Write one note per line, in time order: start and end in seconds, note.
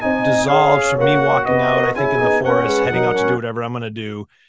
0.00 0.47 C4
0.00 0.48 D#4
0.00 0.47 D#5
0.00 0.47 G#5
0.47 0.95 C#4
0.47 0.97 G#4
0.47 1.44 C#5
0.47 0.96 F5
0.97 1.46 A#3
0.97 1.95 F#4
0.97 1.45 F#5
1.45 1.94 B3
1.45 1.69 B4
1.45 1.93 D#5
1.71 1.94 A#4
1.94 2.19 C#4
1.94 2.19 E4
1.94 2.43 G#4
1.94 2.43 G#5
2.19 2.44 B3
2.19 2.43 D#4
2.43 2.63 A#3
2.43 2.91 C#4
2.43 2.66 C#5
2.43 3.38 F#5
2.63 2.87 G#3
2.63 2.90 B4
2.91 3.38 F#3
2.91 3.14 D#4
2.91 3.38 A#4
3.14 3.38 C#4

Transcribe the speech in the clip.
dissolves from me walking out. I think in the forest, heading out to do whatever I'm going to do,